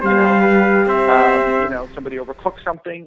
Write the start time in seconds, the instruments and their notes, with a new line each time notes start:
0.00 cello G3, horn G4, trumpet C5 F5
0.41 trumpet B4
0.85 cello C4, trumpet C5 E5